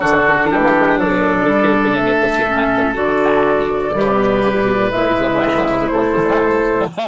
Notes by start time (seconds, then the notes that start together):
0.00 D3 D4 F#4 A4
0.50 E3 G4
0.98 F#3 A4 D5
1.47 G3
1.95 A3 E5
2.47 C#4
2.93 D3 F#4 D5
3.93 G3 G4 B4
4.90 G#3 E4 E5
5.87 A3 A4 C5